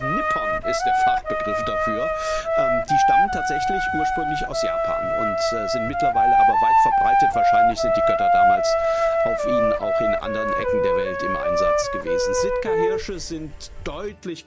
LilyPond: \new Staff \with { instrumentName = "flute" } { \time 4/4 \tempo 4 = 147 dis''4. e''8 fis''4 dis''4~ | dis''2 e''4 g''4 | fis''2. e''4~ | e''2~ e''8 f''8 g''4 |
a''4 g''4 f''4 e''4 | f''4 e''2 d''4 | e''4 cis''4 b'4 cis''4 | d''4 cis''8 b'4. a'4 | }